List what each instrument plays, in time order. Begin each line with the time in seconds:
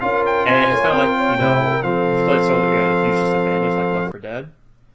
0.00 tuba C#4, trombone F4, horn A#4, trumpet F5
0.26 trumpet G5
0.46 tuba C4, horn C5, trumpet G#5
0.71 tuba A#3, horn C#5
0.91 tuba C4, horn A#4, trumpet G5
1.17 horn C#5
1.38 tuba C3, trombone E4, horn C5
1.63 horn A#4
1.82 tuba F3, trombone C4, horn A4, trumpet F5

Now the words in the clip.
and it's not like you know if you play it solo, you're at a huge disadvantage like Left 4 Dead.